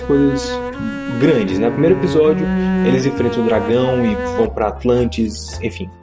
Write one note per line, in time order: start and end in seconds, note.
0.00 0.73 B3
0.73 1.47 C#4
1.48 2.23 C#3
2.25 2.99 F#3
2.99 3.73 A#3
3.73 4.46 B3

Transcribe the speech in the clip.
coisas grandes, né? Primeiro episódio, eles enfrentam o dragão e vão para Atlantis, enfim.